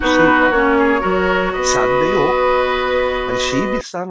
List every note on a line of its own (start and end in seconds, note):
0.00 0.50 B3
0.00 0.51 D#4
0.00 0.77 F#4
0.00 0.51 B4
0.50 1.01 A#3
0.50 0.99 C#4
0.50 1.53 C#5
0.78 1.00 G#4
0.99 1.54 F#3
0.99 3.81 F#4
0.99 1.51 A#4
1.53 3.81 B3
1.53 3.81 B4
1.53 3.81 D#5